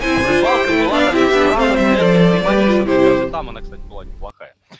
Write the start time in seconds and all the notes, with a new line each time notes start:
0.00 C4 E4 C5 G#5
0.23 D4 F4
0.44 E4 G4 G5
0.69 A3 E4
0.80 B4
0.89 B3 D4 D5 F5
1.11 C4 E4 G4 E5
1.31 B3 D4
1.54 A3 C4 C5 F5
1.76 G3 E5
1.97 F3 A4 D5
2.43 G3 G4 B4
2.67 F4
2.85 C3 E4 G4 C5